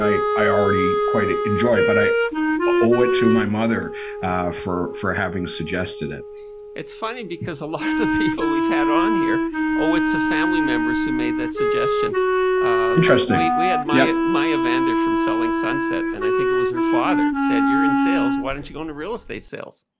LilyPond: \new Staff \with { instrumentName = "clarinet" } { \time 4/4 \tempo 4 = 104 gis'2. ais'4 | dis'8 f'8 fis'4 gis'2~ | gis'1~ | gis'4. dis'4 e'4.~ |
e'8 dis'2.~ dis'8 | gis'4 fis'2 b4 | e'1 | fis'4 e'8 d'8 cis'2 | }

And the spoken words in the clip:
I I already quite enjoy, but I owe it to my mother uh, for for having suggested it. It's funny because a lot of the people we've had on here owe it to family members who made that suggestion. Uh, Interesting. We, we had Maya, yep. Maya Vander from Selling Sunset, and I think it was her father said, "You're in sales. Why don't you go into real estate sales?"